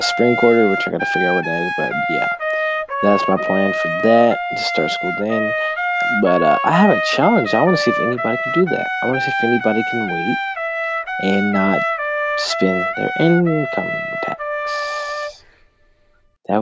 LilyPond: \new Staff \with { instrumentName = "trumpet" } { \time 4/4 \tempo 4 = 125 f''2 g''4 gis''4 | f''4 dis''4 cis''4 dis''4~ | dis''4 f''2 dis''4 | f''4 cis''4 dis''4 f''8 dis''8 |
d''4 e''4 fis''4 g''4 | fis''4 g''4 e''4 fis''4 | e''4 d''4 e''4 fis''4 | e''2 d''2 | }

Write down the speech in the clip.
spring quarter, which I got to figure out what that is. But yeah, that's my plan for that to start school then. But uh, I have a challenge. I want to see if anybody can do that. I want to see if anybody can wait and not spend their income tax. That